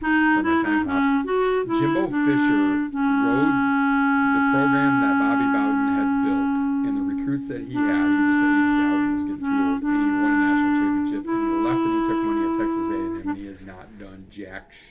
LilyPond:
\new Staff \with { instrumentName = "clarinet" } { \time 4/4 \tempo 4 = 144 dis'4 e'8 dis'8 cis'4 fis'4 | e'4 d'2 cis'4~ | cis'1~ | cis'1~ |
cis'2~ cis'8 d'4.~ | d'2~ d'8 cis'4 d'8~ | d'2. e'4~ | e'2.~ e'8. d'16 | }